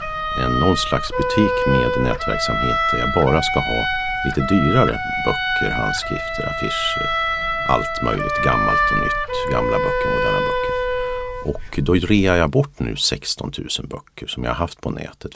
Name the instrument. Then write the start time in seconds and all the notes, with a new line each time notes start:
oboe
0.00 D#5
1.12 B4
2.18 E5
3.25 F#5
4.38 E5
4.91 F#5
6.01 E5
8.18 D5
9.28 B4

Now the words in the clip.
en någon slags butik med nätverksamhet där jag bara ska ha lite dyrare böcker, handskrifter, affischer. Allt möjligt, gammalt och nytt. Gamla böcker, moderna böcker. Och då rear jag bort nu 16 000 böcker som jag har haft på nätet.